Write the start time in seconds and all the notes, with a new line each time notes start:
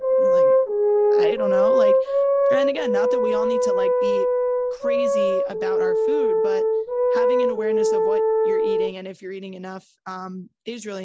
0.00 C5
0.66 G#4
1.36 C5
2.04 C#5
2.75 B4
4.80 C#5
5.51 A4
6.87 B4
7.54 A4